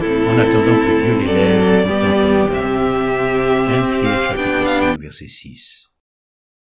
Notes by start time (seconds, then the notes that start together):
0.00 A2 C4 E4 A4
1.24 F#3 A4 D5
1.85 G3 B3 G4
2.49 C3 C4 E5
3.71 C4
4.03 F5
4.36 B3 D4 G5
4.65 F5
4.80 G5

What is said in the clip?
en attendant que Dieu l'élève au temps convenable. 1 Pierre chapitre 5 verset 6.